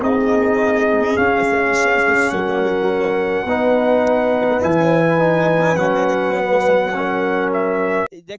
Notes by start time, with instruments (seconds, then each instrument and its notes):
0.00 tuba C4, trombone D#4, horn G#4, trumpet D#5
1.16 trombone C#4, tuba C#4, trumpet F5
2.29 tuba F#3, horn A#4, trumpet F#5
3.45 tuba B3, trombone D#4, horn B4
4.61 tuba E3, trombone E4, trumpet G#5
5.18 trombone D#4
5.76 tuba F#3, trombone C#4, trumpet F#5
6.34 trombone B3
6.93 trombone C#4, horn A#4
7.53 trumpet E5